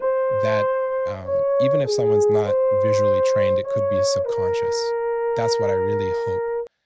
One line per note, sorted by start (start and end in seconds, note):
0.00 1.20 C5
1.24 1.84 C#5
1.84 2.45 G#4
2.45 3.64 C5
3.64 4.25 C#5
4.25 6.67 A#4